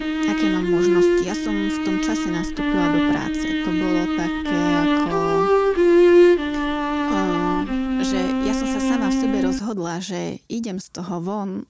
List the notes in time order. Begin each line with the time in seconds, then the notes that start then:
0.00 D#4
0.62 F4
1.26 D#4
2.57 D4
3.19 D#4
4.44 D4
5.10 G4
5.76 F4
6.37 D4
7.67 C4